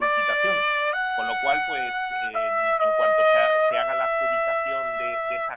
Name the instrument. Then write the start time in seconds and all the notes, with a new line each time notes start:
trumpet
0.00 D5
0.92 F#5
2.33 E5
2.79 D#5
3.71 E5